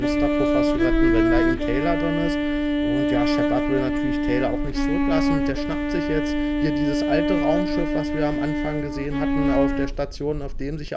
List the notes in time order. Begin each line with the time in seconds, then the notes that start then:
0.00 D4
0.78 E4
1.58 D4
4.73 C#4
5.55 D4
9.09 C#4